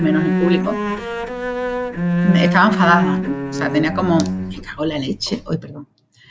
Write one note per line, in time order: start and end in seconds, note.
0.00 0.65 F#3
0.65 0.97 G#3
0.97 1.27 A#3
1.27 1.92 B3
1.95 2.58 F3
2.58 3.24 F#3
3.26 3.88 C#3
3.88 4.53 F#2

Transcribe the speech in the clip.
menos en público. Estaba enfadada, ¿no? O sea, tenía como, me cago en la leche, hoy perdón,